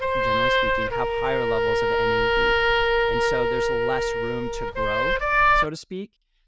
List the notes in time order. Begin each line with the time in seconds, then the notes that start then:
0.00 C5
0.91 A#4
4.75 C5
5.20 D5